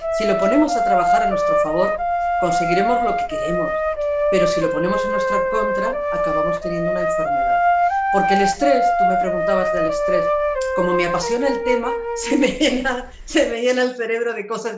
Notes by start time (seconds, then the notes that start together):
0.00 E5
0.67 F5
1.30 D5
1.63 D#5
1.97 F5
3.29 D#5
3.95 D5
4.61 C5
5.92 D5
6.60 D#5
7.24 F5
7.89 G5
8.59 F5
9.25 D#5
9.89 D5
10.55 C5
11.21 A#4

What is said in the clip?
Si lo ponemos a trabajar a nuestro favor, conseguiremos lo que queremos, pero si lo ponemos en nuestra contra, acabamos teniendo una enfermedad. Porque el estrés, tú me preguntabas del estrés, como me apasiona el tema, se me, llena, se me llena el cerebro de cosas